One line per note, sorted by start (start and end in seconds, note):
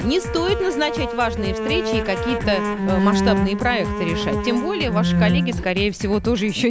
0.00 1.37 A#3
1.37 2.05 A3
2.05 2.40 A#3
2.43 2.77 G#3
2.77 3.47 G3
3.47 4.86 G#3
4.87 5.57 F3